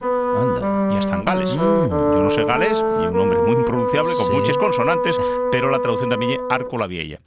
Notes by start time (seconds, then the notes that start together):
0.01 B3
0.60 G3
1.26 F#3
1.56 E3
1.89 D3
2.51 A3
3.12 A#3
3.72 B3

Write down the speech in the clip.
Anda. y hasta en Gales. Mm. Yo no sé galés, y un nombre muy impronunciable, con Sí. muchas consonantes, pero la traducción también es arco la vieja.